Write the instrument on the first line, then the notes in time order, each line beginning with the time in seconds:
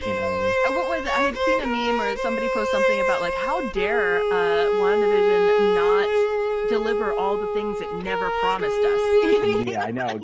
violin
0.01 C5
1.05 C#5
1.34 C5
1.63 A#4
2.16 C5
3.73 G#4
8.05 A#4
8.59 G#4